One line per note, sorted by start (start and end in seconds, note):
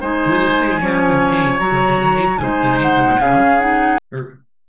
0.00 0.81 G#3
0.00 0.80 D#4
0.00 0.80 C5
0.00 1.59 G#5
0.80 1.59 F3
0.80 1.60 C#4
0.80 2.40 C#5
1.59 2.39 F#3
1.59 2.39 F#4
1.59 2.38 A#5
2.38 3.18 G#3
2.38 3.19 D#4
2.38 3.21 C5
2.38 2.78 G#5
2.82 3.20 F#5
3.18 3.98 C#3
3.18 3.60 C#4
3.18 3.98 G#4
3.18 3.59 F5
3.59 3.98 D#4
3.59 3.98 F#5